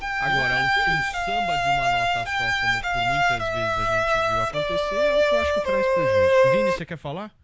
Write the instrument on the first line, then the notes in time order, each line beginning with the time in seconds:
violin
0.00 G5
1.13 F5
2.25 G5
2.83 F5
3.39 E5
4.53 D5
5.64 C5